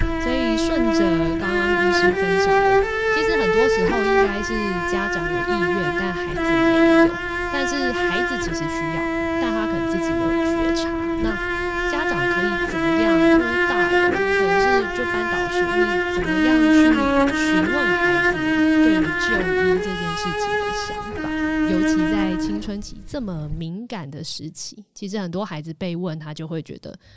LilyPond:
\new Staff \with { instrumentName = "cello" } { \time 4/4 \tempo 4 = 85 e'2 f'4 g'4 | a'4. g'8 f'2~ | f'4 e'4 f'2 | e'1 |
f'2 e'4 f'4 | g'4 f'2 dis'4 | cis'8 dis'8 f'4 dis'4 f'8 fis'8 | gis'2 dis'2 | }